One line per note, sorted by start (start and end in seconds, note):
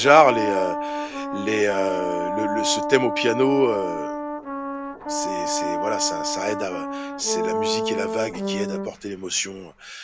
0.00 1.10 D4
1.10 1.65 C#4
1.65 4.42 D4
4.42 4.98 C#4
5.04 6.67 D4
6.67 7.22 C#4
7.22 8.33 A3
8.35 8.90 G3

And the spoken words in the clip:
Jarre, les, les, le, ce thème au piano, c'est voilà, ça, ça aide. C'est la musique et la vague qui aident à porter l'émotion